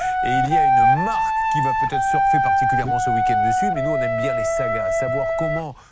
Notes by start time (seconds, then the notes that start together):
0.00 F#5
0.49 G5
0.95 A5
1.90 G5
2.85 F#5
3.74 E5